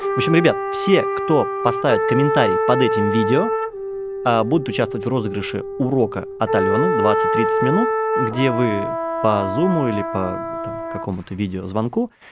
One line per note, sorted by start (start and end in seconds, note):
0.00 1.85 G4
1.87 3.70 A4
3.70 6.46 G4
6.46 8.30 A4
8.32 11.09 E4